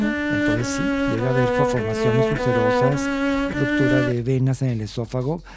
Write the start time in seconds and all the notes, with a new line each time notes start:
0.00 D4
0.60 C#4
1.18 B3
1.78 A3
2.36 B3
2.92 C#4
3.52 D4